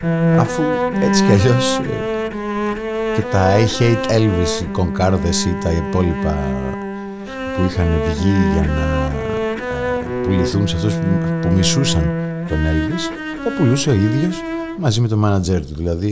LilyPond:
\new Staff \with { instrumentName = "cello" } { \time 4/4 \tempo 4 = 130 e4 b4 g4 c'4 | a4 gis4 a4 b4 | c'4 a4 g2~ | g2.~ g8. c'16~ |
c'8. a4 g4 c'4 a16~ | a8. b4 b,4 e4~ e16~ | e2. dis'4 | e'8 dis'8 cis'4 dis'4 e'4 | }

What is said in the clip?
αφού έτσι κι αλλιώς ε, και τα I Hate Elvis, οι κονκάρδες ή τα υπόλοιπα που είχαν βγει για να ε, πουληθούν σε αυτούς που, που μισούσαν τον Elvis, τα πουλούσε ο ίδιος μαζί με τον μάνατζερ του. Δηλαδή